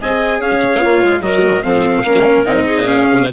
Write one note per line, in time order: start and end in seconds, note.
0.00 0.40 C4
0.00 0.79 G#4
0.00 0.39 D#5
0.00 0.41 G#5
0.39 0.81 C#4
0.39 1.21 C#5
0.39 1.22 F5
0.79 1.03 A#3
0.79 1.20 F4
1.03 1.21 G#3
1.21 1.62 F#3
1.21 1.62 F#4
1.21 1.64 A#4
1.21 1.63 D#5
1.62 2.03 F3
1.62 2.03 C4
1.62 2.04 A4
1.62 2.45 F5
2.03 2.44 A#3
2.03 2.45 C#4
2.03 2.65 A#4
2.45 2.84 C4
2.45 2.83 D#4
2.45 2.86 D#5
2.65 3.26 G#4
2.83 3.24 C#4
2.83 3.25 C#4
2.83 3.27 F5